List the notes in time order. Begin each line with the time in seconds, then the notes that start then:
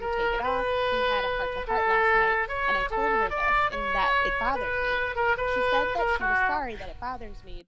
0.00 A#4
0.43 B4
1.67 A4
2.48 C#5
2.90 A4
3.30 D5
3.71 C#5
4.54 B4
5.15 A#4
5.37 B4
5.97 A#4
6.19 F#4